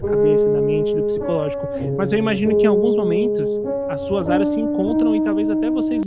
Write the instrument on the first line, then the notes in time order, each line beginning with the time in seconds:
tuba
0.01 G#3
1.20 C#4
1.81 C#3
2.44 G#3
3.64 C#4
4.25 D4
4.86 D#4